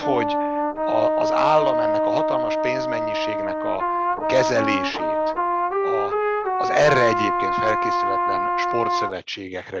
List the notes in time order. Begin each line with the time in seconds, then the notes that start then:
0.00 D4
0.75 D#4
3.79 F4
4.20 D#4
4.54 C#4
4.97 D#4
5.35 F4
5.71 G4
6.10 G#4
6.45 F#4
6.85 F4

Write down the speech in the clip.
hogy az állam ennek a hatalmas pénzmennyiségnek a kezelését, a az erre egyébként felkészületlen sportszövetségekre